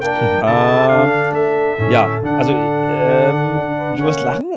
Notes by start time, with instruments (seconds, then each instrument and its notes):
0.00 tuba A#3, trombone D4, horn A#4, trumpet G5
0.44 tuba C#3, trombone E4, horn A4, trumpet A5
0.88 tuba D3, trombone D4, trumpet F5
1.31 tuba A3, trumpet E5
1.77 tuba A2, trombone C#4
2.22 tuba D3, trombone D4, trumpet F#5
3.55 tuba D4
3.77 horn B4
3.97 tuba A#3, trombone C#4, horn C#5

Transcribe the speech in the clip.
ähm, ja, also ähm, du wirst lachen.